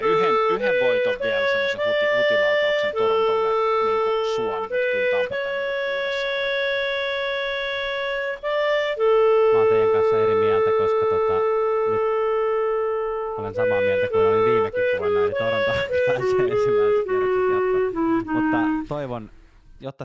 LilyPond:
\new Staff \with { instrumentName = "clarinet" } { \time 4/4 \tempo 4 = 102 a'4 b'4 cis''4 d''4~ | d''4 a'2. | b'4 cis''2.~ | cis''2~ cis''16 d''4 a'8.~ |
a'1~ | a'2. b'4 | a'4 b'8 gis'8 cis''4 b'8 fis'8 | gis'4 fis'4. e'8 dis'4 | }